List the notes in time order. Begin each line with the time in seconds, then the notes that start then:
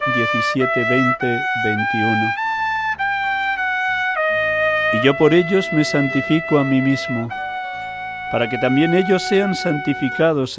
0.00 D5
0.59 E5
1.19 F#5
1.77 G5
2.36 A5
2.98 G5
3.57 F#5
4.16 D#5
5.03 E5
7.29 F#5